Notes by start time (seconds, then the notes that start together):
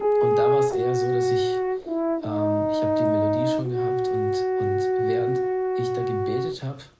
0.00 G#4
0.71 F#4
1.86 E4
2.20 D#4
3.64 F#4